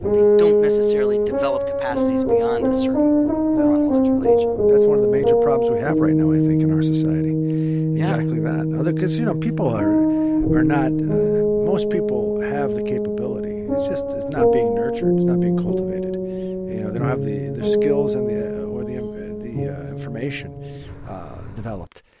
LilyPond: \new Staff \with { instrumentName = "tuba" } { \time 4/4 \tempo 4 = 92 gis2 cis'4 c'8 ais8 | c'8 d'8 dis'8 d'8 c'8 ais8 gis4 | ais4 dis2.~ | dis2. dis'4 |
dis4 gis2.~ | gis4 cis'4 ais4 f4 | fis2 cis4 gis4~ | gis2 cis2 | }